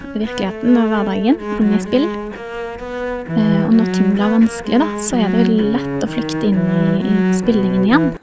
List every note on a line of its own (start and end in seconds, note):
0.00 0.21 C#4
0.25 0.47 B3
0.47 1.38 A3
1.38 1.62 G#3
1.62 1.84 F#3
1.84 2.31 G#3
2.36 2.79 A#3
2.79 3.25 B3
3.28 3.70 E3
3.70 4.17 F#3
4.17 4.40 B3
4.44 4.64 A#3
4.64 5.10 G#3
5.12 5.58 F#3
5.61 6.05 C#3
6.05 6.52 D#3
6.55 7.00 E3
7.00 7.42 F#3
7.42 7.89 B2
7.90 8.13 E3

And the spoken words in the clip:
virkeligheten og hverdagen, inn i spill. Eh, og når ting blir vanskelig, da, så er det jo lett å flykte inn i, i spillingen igjen.